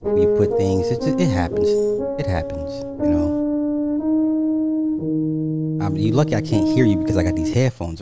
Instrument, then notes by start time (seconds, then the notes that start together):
tuba
0.04 G#3
0.50 A#3
1.00 C4
1.51 G#3
1.97 C#4
2.99 D4
3.98 D#4
4.98 D#3
6.51 D#4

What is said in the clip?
where you put things. It just, it happens. It happens. You know. You lucky I can't hear you because I got these headphones